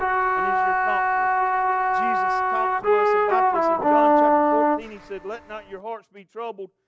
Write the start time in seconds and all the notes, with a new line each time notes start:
0.00 F#4
2.83 G#4
3.30 F#4
3.54 E4
3.82 D4